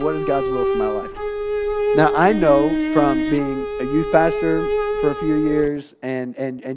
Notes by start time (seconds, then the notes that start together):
0.00 G4
1.15 G#4
2.24 D#4
3.38 G#4